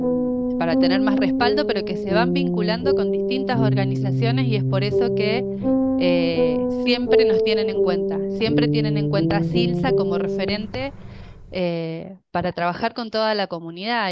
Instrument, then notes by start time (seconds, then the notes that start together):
tuba
0.00 B3
0.71 C4
1.39 G#3
2.08 F3
2.83 G3
3.53 C3
4.90 G3
5.62 C4
6.35 B3
7.07 A3
7.73 G3
8.47 D3
9.14 E3
9.53 F3
9.86 G3